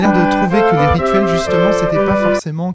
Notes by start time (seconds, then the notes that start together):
0.00 G3 D4 B4 G5
0.48 A3 A4 C5 F5
0.75 B3 D5
0.96 C4 G4 E5
1.21 C5
1.44 F3 A4 D5
1.92 G3 G4 B4
2.19 F4